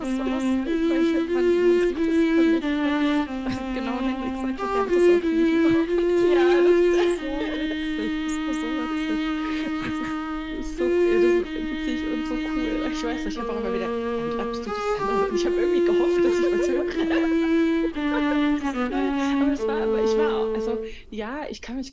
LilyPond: \new Staff \with { instrumentName = "viola" } { \time 4/4 \tempo 4 = 92 c'4 e'4 f'4 e'4 | d'4 c'2 g'8 f'8 | e'4 f'2 dis'4~ | dis'1~ |
dis'8 f'4 dis'2~ dis'8~ | dis'8 ais2 gis'8 g'8 f'8~ | f'2 e'4. d'8~ | d'8 cis'16 b16 cis'4 a2 | }